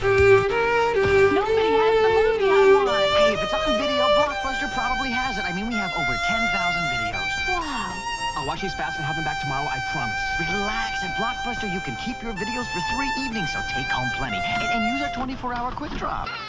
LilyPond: \new Staff \with { instrumentName = "violin" } { \time 4/4 \tempo 4 = 126 g'4 ais'4 g'4 a'4~ | a'4 g'4 d''4 dis''4 | d''4 g''2. | f''2. g''4 |
ais''2 g''2~ | g''1~ | g''2 a''2 | g''2 f''2 | }